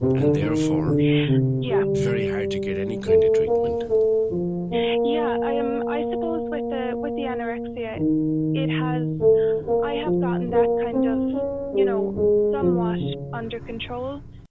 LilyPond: \new Staff \with { instrumentName = "tuba" } { \time 4/4 \tempo 4 = 143 c8 d8 dis4 d4 c4 | g2.~ g16 a8.~ | a16 ais4 a4 f4 ais8.~ | ais1~ |
ais2. dis4~ | dis2 a4 ais4 | f4 ais4 c'4 cis'4 | g4 gis4 f4 cis4 | }